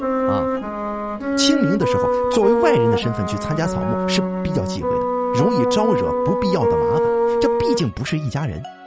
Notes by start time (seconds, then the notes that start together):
0.00 C4
0.60 G#3
1.18 C#4
1.79 B3
2.40 A#3
3.01 G#3
3.61 F#3
4.79 B3
6.59 A#3